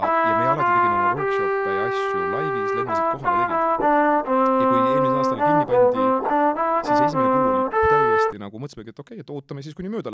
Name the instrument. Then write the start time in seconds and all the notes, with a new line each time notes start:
trombone
0.02 E4
0.58 F4
1.17 G4
2.87 E4
3.24 F4
3.50 E4
3.81 D4
4.25 C4
5.37 D4
5.69 B3
5.93 C4
6.29 D4
6.55 E4
6.85 D4
7.12 C4
7.71 A4